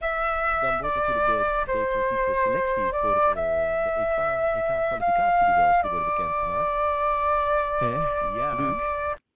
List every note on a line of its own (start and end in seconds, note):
0.01 0.82 E5
0.82 1.65 D5
1.67 2.92 C5
2.92 3.34 D5
3.35 5.00 E5
5.00 5.82 F5
5.82 9.16 D5